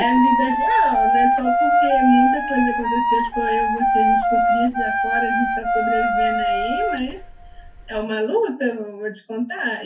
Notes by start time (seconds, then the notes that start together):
0.00 A#5
0.47 A5
0.93 G5
1.43 F5
1.89 G5
2.35 G#5
2.83 A#5
3.32 G#5
3.79 G5
4.22 F5
4.73 G5
5.62 F5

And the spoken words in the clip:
é vida real, não é só porque muita coisa aconteceu, tipo, eu você, a gente conseguiu estudar fora, a gente está sobrevivendo aí, mas é uma luta, vou te contar.